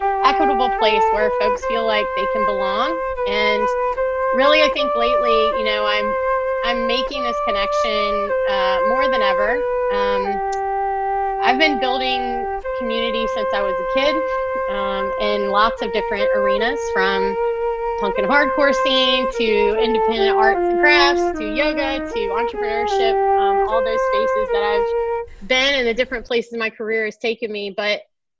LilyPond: \new Staff \with { instrumentName = "flute" } { \time 4/4 \tempo 4 = 76 g'4 a'8 b'8 c''2 | b'4 c''4 d''4 c''4~ | c''4 d''4. c''4. | b'4 g'2. |
c''1 | ais'8 c''8 ais'2 c''4~ | c''8 ais'8 a'8 g'8 f'4 dis'4 | ais'8 gis'8 g'4 c''4 ais'4 | }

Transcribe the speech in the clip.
equitable place where folks feel like they can belong. And really, I think lately, you know, I'm I'm making this connection uh, more than ever. Um, I've been building community since I was a kid um, in lots of different arenas, from punk and hardcore scene to independent arts and crafts to yoga to entrepreneurship um, all those spaces that i've been in the different places my career has taken me but